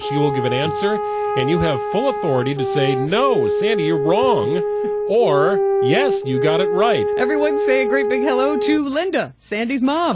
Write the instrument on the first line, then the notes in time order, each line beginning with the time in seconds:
horn
0.00 G#4
2.56 G4
3.11 G#4
5.18 G4
6.21 G#4